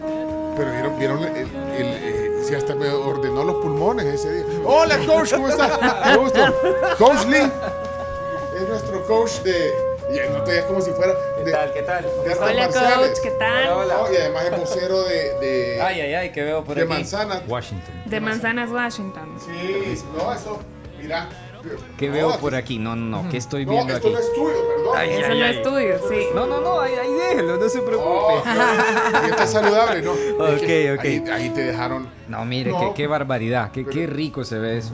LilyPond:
\new Staff \with { instrumentName = "horn" } { \time 4/4 \tempo 4 = 60 dis'4. cis'8 gis'2~ | gis'4. ais'8 c''4 cis''4~ | cis''4. c''8 cis''2 | c''2. cis''4 |
b'1~ | b'1 | ais'4 b'8 cis''8 b'2~ | b'8 a'4. gis'4 e'4 | }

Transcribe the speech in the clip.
Pero vieron, vieron el, el, eh, si hasta me ordenó los pulmones ese día. Hola coach, ¿cómo está? Me gusto. Coach Lee es nuestro coach de. Y no te digas como si fuera. ¿Qué de- tal? ¿Qué tal? ¿Cómo de artes Hola, marciales. coach, ¿qué tal? Hola, hola. No, y además es vocero de, de, Ay, ay, ay, que veo por de aquí. manzana. Washington. De Manzanas, Washington. Sí, no, eso. Mira, ¿Qué veo por aquí? No, no, no. ¿Qué estoy No, viendo esto aquí? no es tuyo, perdón. Ay, Eso ay, no ay. es tuyo, sí. No, no, no, ahí, ahí déjelo, no se preocupe. Y está saludable, ¿no? Es que Ok, ok. Ahí, ahí te dejaron. No, mire, No. Qué, qué barbaridad, qué, Pero- qué rico se ve eso.